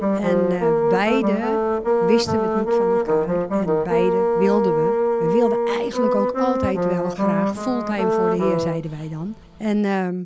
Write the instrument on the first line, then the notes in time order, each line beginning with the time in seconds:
bassoon
0.00 G3
0.22 F3
0.59 A#3
1.05 A3
1.21 G3
1.40 A3
1.83 A#3
2.26 A3
2.65 A#3
3.06 D#3
3.26 F3
3.49 G3
3.65 D#3
3.88 A#3
5.92 B3
6.33 C4
6.74 F3
7.17 G3
7.54 G#3
7.97 A3
8.37 E3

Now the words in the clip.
En uh, beide wisten we het niet van elkaar. En beide wilden we. We wilden eigenlijk ook altijd wel graag fulltime voor de Heer, zeiden wij dan. En, uh,